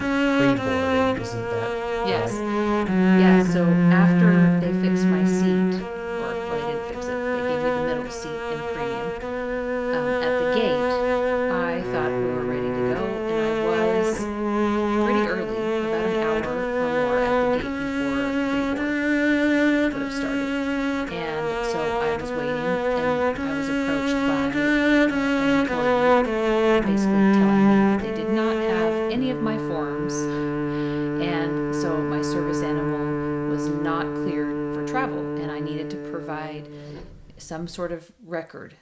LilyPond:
\new Staff \with { instrumentName = "cello" } { \time 4/4 \tempo 4 = 52 cis'8 c'8 ais4 gis8 fis8 f4 | fis4 ais4 b4 ais4 | b2~ b16 b,4 a8.~ | a16 gis4 a4 b4 cis'8.~ |
cis'16 d'4 cis'4 ais4 b8.~ | b16 cis'4 d'8 cis'8 b8 a8 g8.~ | g16 a4 d2~ d8.~ | d1 | }